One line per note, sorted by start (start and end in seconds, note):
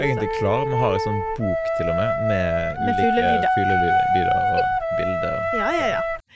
0.00 1.38 A4
1.39 2.74 E5
2.74 4.80 F#5
4.80 6.18 E5